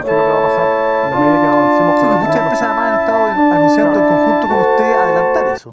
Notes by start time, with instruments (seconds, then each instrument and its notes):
0.00 tuba A3, trombone E4, horn C#5
0.06 trumpet A5
1.12 tuba D4, trombone F4, horn D5
2.23 tuba C#4, trombone E4, horn E5
3.35 tuba D4, trombone D4, horn D5
3.93 trombone E4
4.48 tuba A3, trombone F#4, horn C5